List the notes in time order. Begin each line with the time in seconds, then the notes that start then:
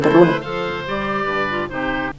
0.00 A3 E4 A4 C5
0.21 B4
0.41 F3 A4 C5 F5
0.86 G3 G4 D5
1.24 G2 B4
1.49 F4
1.69 C3 D#4 G4 C5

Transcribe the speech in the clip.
perruno.